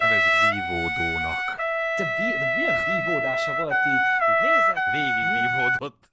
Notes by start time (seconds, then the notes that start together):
0.00 E5
0.51 F#5
1.58 E5
3.69 F#5
4.20 E5
4.75 F#5